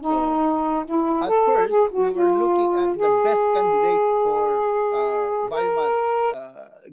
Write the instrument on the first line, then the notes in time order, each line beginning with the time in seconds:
saxophone
0.00 D#4
0.85 E4
1.26 A4
1.67 G#4
1.90 F#4
2.11 F4
2.96 G#4
5.52 A#4